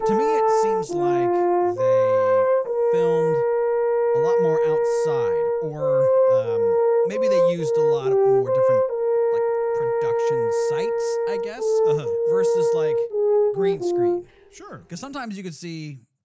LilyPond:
\new Staff \with { instrumentName = "horn" } { \time 4/4 \tempo 4 = 135 a'2 f'2 | c''2 ais'2~ | ais'1~ | ais'4 c''4. ais'4. |
c''4 ais'4 g'4 c''4 | ais'1~ | ais'2 a'4 ais'4~ | ais'4. gis'4 g'8 f'4 | }